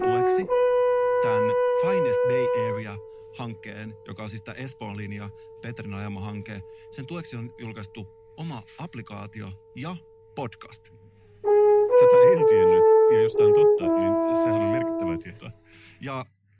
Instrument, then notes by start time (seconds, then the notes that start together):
horn
0.00 F#4
0.48 B4
2.85 A4
11.44 G#4
11.89 B4
12.37 A4
13.34 G#4
13.81 E4